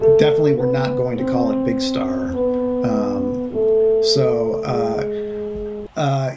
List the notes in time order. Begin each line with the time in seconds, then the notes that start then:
0.00 A3
0.58 B3
1.17 C4
2.33 B3
3.53 A3
4.67 G#3